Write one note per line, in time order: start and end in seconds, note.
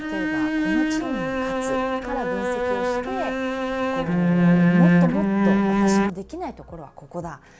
0.00 1.01 D#4
1.01 2.02 C4
2.02 3.04 B3
3.04 4.06 C4
4.07 5.08 F3
5.11 6.10 G3